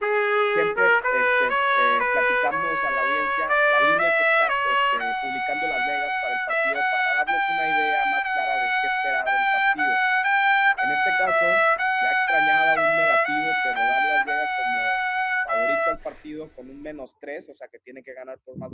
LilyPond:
\new Staff \with { instrumentName = "trumpet" } { \time 4/4 \tempo 4 = 120 gis'4. ais'8 b'4 cis''4 | b'4 cis''2 d''4 | e''4 cis''4 fis''2~ | fis''4 e''8 fis''4 g''4.~ |
g''8 fis''2 g''4 fis''8~ | fis''8 g''4 fis''4 e''4 fis''8~ | fis''8 g''4 e''4 fis''4 g''8~ | g''8 fis''2~ fis''8 e''4 | }